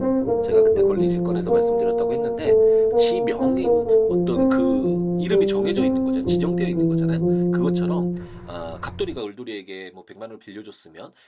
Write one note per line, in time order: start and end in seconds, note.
0.00 0.24 C4
0.27 0.50 A#3
0.50 0.74 A3
0.75 0.95 G3
0.95 1.43 F3
1.47 2.43 A#3
2.45 2.92 A3
2.92 3.38 A#3
3.38 3.62 C4
3.63 3.85 A#3
3.85 4.09 A3
4.09 4.33 F3
4.35 4.82 C4
4.82 5.30 F3
5.30 5.76 G3
5.76 6.24 C4
6.26 6.74 F3
6.74 7.20 E3
7.20 8.16 F3